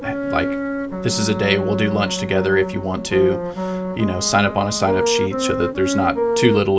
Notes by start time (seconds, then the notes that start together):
0.00 C#4
0.90 F#3
3.09 F3
3.54 F#3
3.97 G#3
4.84 A#3
5.29 C4
5.73 C#4
6.14 A#3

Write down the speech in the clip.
like, this is a day we'll do lunch together if you want to, you know, sign up on a sign up sheet so that there's not too little